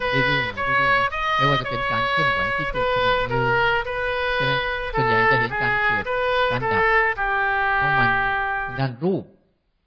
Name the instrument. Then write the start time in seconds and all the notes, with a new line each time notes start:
oboe
0.00 B4
0.56 C#5
1.10 D#5
1.64 C#5
2.73 B4
3.29 A#4
3.85 B4
4.93 A4
5.49 G#4
6.05 B4
6.60 A4
7.16 G4